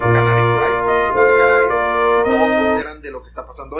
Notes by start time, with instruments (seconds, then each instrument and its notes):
0.00 tuba A#2, trombone F4, horn A#4, trumpet D5
0.56 tuba A#3
0.87 trumpet D#5
1.13 tuba A3, horn C5, trumpet F5
1.68 tuba A#3, horn A#4, trumpet D5
2.24 tuba C4, trombone D#4, trumpet D#5
2.57 horn A4